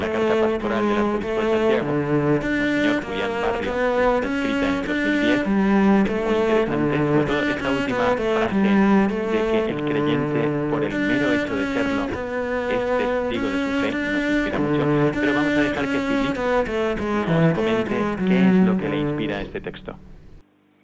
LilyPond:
\new Staff \with { instrumentName = "cello" } { \time 4/4 \tempo 4 = 99 a4 gis4 a4 d4 | d'4 ais4 b4 cis'4 | d'4 g4 a4 d4 | d'8 cis'8 b8 a8 g4 a4 |
d2 d'4 cis'4 | b2 cis'4 d'4 | d4 d'4 cis'4 b8 a8 | gis8 e8 a8 gis8 fis4 d4 | }